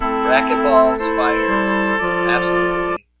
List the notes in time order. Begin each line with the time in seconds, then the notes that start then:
0.00 A3 C4 E4 A4
0.98 E4 A4 C5
1.47 G3
1.98 F3 F4 D5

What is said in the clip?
racquetballs, fires, absolutely.